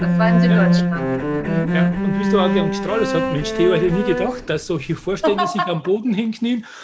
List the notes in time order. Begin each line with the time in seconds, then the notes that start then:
0.00 F3
0.95 C3
1.20 D3
1.47 E3
1.67 F3
1.95 G3
2.88 C4
3.40 A3
3.89 B3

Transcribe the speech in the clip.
Das war in Süddeutschland. Ja. Mhm. ja, und wie du auch gern gestrahlt hast, Mensch, Theo hätte nie gedacht, dass solche Vorstände sich am Boden hinknien